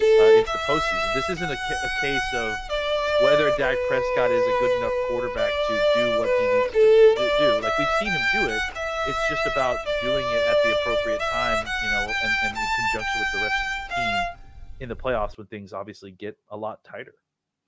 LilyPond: \new Staff \with { instrumentName = "violin" } { \time 4/4 \tempo 4 = 134 a'4 e''2 fis''4~ | fis''2 d''2 | b'1 | d''2 b'4 a'4 |
d''4 e''4 g''4 fis''8 e''8~ | e''2 d''2~ | d''4 e''4 fis''4 g''4 | a''4 g''2 f''4 | }